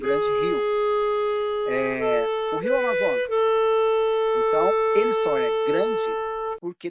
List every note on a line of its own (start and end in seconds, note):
0.00 1.97 G#4
1.97 2.63 A4
2.63 3.28 B4
3.28 6.58 A4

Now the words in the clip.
grande rio. É, o rio Amazonas. Então, ele só é grande porque